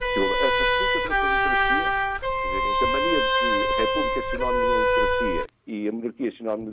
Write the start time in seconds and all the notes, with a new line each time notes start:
0.00 B4
1.09 G4
2.22 C5
4.38 B4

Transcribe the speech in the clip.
Desculpa, a República trouxe a democracia. Esta mania de que a República é sinónimo de democracia e a monarquia é sinónimo